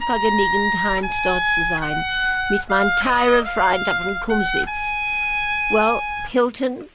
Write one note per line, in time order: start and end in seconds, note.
0.00 1.01 A#5
1.02 1.81 G#5
1.81 2.62 F#5
2.68 3.04 F5
3.04 3.44 D#5
3.44 4.25 F5
4.29 4.66 F#5
4.66 6.28 G#5